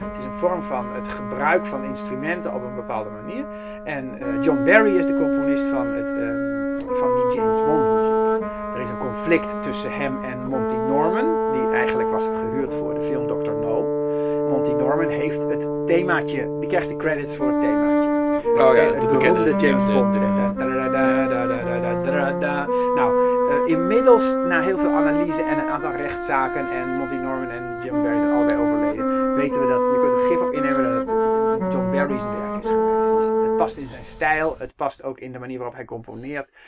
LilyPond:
\new Staff \with { instrumentName = "bassoon" } { \time 4/4 \tempo 4 = 57 gis1 | cis'2~ cis'8 b8 a4 | gis2 a2 | d1~ |
d8 d'4 ais8 a8 g4 c'8~ | c'8 f4 b4 c'4 d'8 | dis'8 f'2 d'4 c'8 | b4 c'8 a8 fis8 gis8 a4 | }